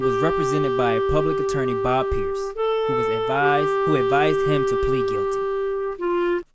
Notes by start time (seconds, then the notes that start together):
0.00 G4
2.55 A4
3.40 G4
5.98 F4